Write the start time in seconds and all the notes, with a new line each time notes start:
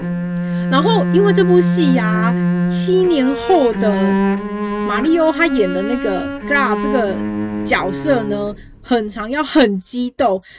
0.00 F3
3.05 A#3
3.74 G3
4.38 G#3
5.06 C#4
6.40 G#3
7.05 G#2
7.77 C#3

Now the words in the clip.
然后，因为这部戏呀，七年后的 马里欧他演的那个 Gra 这个 角色呢，很长，要很激动，